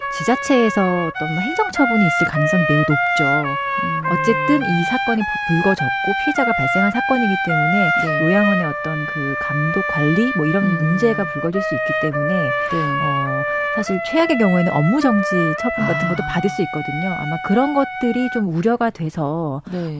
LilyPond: \new Staff \with { instrumentName = "trumpet" } { \time 4/4 \tempo 4 = 104 cis''2 fis''4 f''4 | dis''4 f''4 cis''4 c''4 | g''4 gis''4 g''4 f''4 | g''4 f''4 dis''4 d''4~ |
d''1 | dis''4 d''4 cis''4 d''4 | e''2 d''4 e''4 | fis''1 | }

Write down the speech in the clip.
지자체에서 어떤 뭐 행정처분이 있을 가능성이 매우 높죠. 음. 어쨌든 이 사건이 불거졌고 피해자가 발생한 사건이기 때문에 네. 요양원의 어떤 그 감독 관리 뭐 이런 음. 문제가 불거질 수 있기 때문에 네. 어 사실 최악의 경우에는 업무 정지 처분 같은 것도 아. 받을 수 있거든요. 아마 그런 것들이 좀 우려가 돼서 네.